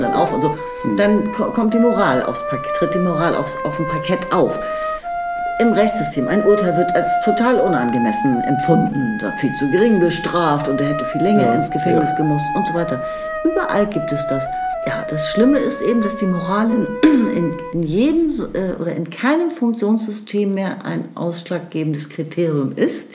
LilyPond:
\new Staff \with { instrumentName = "flute" } { \time 4/4 \tempo 4 = 108 g'8 a'8 b'2 e''4 | d''2 c''2 | dis''4 f''2 dis''4 | f''4. fis''8 gis''4 fis''4 |
gis''2. dis''4 | f''4 fis''4 gis''4 dis''4~ | dis''4 e''4 fis''8 e''8 dis''4 | cis''2 b'2 | }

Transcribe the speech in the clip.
dann auf und so. Hm. Dann kommt die Moral aufs Parkett, tritt die Moral aufs, auf dem Parkett auf. Im Rechtssystem, ein Urteil wird als total unangemessen empfunden, viel zu gering bestraft und er hätte viel länger ins Gefängnis gemusst und so weiter. Überall gibt es das. Ja, das Schlimme ist eben, dass die Moral in, in, in jedem äh, oder in keinem Funktionssystem mehr ein ausschlaggebendes Kriterium ist.